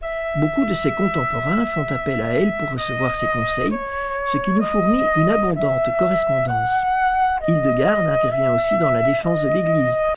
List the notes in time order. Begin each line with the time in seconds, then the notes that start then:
0.01 E5
2.77 D#5
3.70 C#5
4.59 D#5
5.55 E5
6.47 F#5
7.40 D#5
8.30 E5
9.23 D#5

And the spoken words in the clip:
Beaucoup de ses contemporains font appel à elle pour recevoir ses conseils, ce qui nous fournit une abondante correspondance. Hildegarde intervient aussi dans la défense de l'Église.